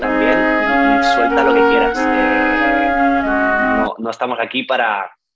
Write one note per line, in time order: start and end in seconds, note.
0.00 0.65 C4
0.00 0.63 D#4
0.00 1.30 G#4
0.00 0.66 D#5
0.63 1.92 C#4
0.63 1.28 C#4
0.63 1.28 F5
1.28 1.93 A#3
1.28 1.94 A#4
1.28 2.57 F#5
1.93 2.57 C4
1.93 2.90 D#4
1.93 3.24 G#4
2.58 3.23 C#4
2.58 3.21 F5
2.91 3.56 C#4
3.21 3.87 G#3
3.21 3.87 F#4
3.21 3.86 D#5
3.56 3.87 C4